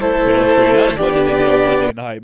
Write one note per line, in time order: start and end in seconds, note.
0.00 0.97 A3
0.00 0.97 E4
0.00 0.97 A4
0.00 0.96 C5
0.96 1.91 B3
0.96 1.91 D4
0.96 1.91 G4
0.96 1.91 D5